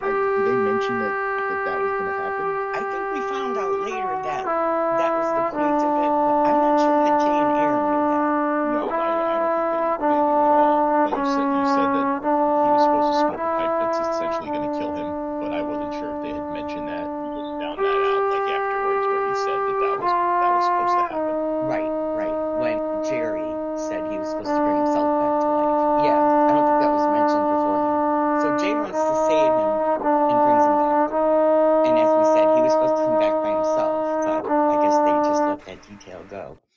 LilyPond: \new Staff \with { instrumentName = "trombone" } { \time 4/4 \tempo 4 = 54 g'2.~ g'8 fis'8 | e'4 d'2. | e'4 d'4 cis'4 d'4 | e'4 d'2. |
g'2 f'4 dis'4~ | dis'2 d'2~ | d'2 dis'4 d'4 | dis'2. d'4 | }